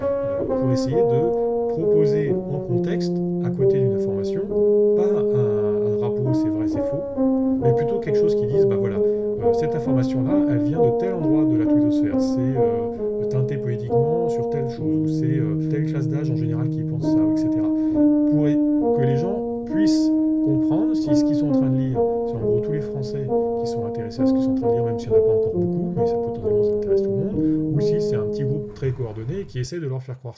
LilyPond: \new Staff \with { instrumentName = "tuba" } { \time 4/4 \tempo 4 = 67 cis'8 c'8 ais4 gis8 fis8 f4 | g4 gis2 dis'8 cis'8 | c'8 ais8 gis8 g8 gis8 ais8 c'8 d'8 | ais8 dis'8 d'8 c'8 ais8 gis4 ais8~ |
ais8 dis2~ dis8 dis'4 | d'4 ais4 dis'4. d'8 | c'8 ais8 gis4 ais4 c'8 ais8 | a8 f8 ais8 gis8 g8 dis8 gis4 | }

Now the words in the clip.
euh, pour essayer de proposer en contexte, à côté d'une information, pas un, drapeau c'est vrai, c'est faux, mais plutôt quelque chose qui dise, bah voilà, euh, cette information-là, elle vient de tel endroit de la twittosphère, c'est euh, teinté politiquement sur telle chose, ou c'est euh, telle classe d'âge en général qui pense ça, etc. Pour que les gens puissent comprendre si ce qu'ils sont en train de lire, c'est en gros tous les Français qui sont intéressés à ce qu'ils sont en train de lire, même s'il n'y en a pas encore beaucoup, mais ça potentiellement ça intéresse tout le monde, ou si c'est un petit groupe très coordonné qui essaie de leur faire croire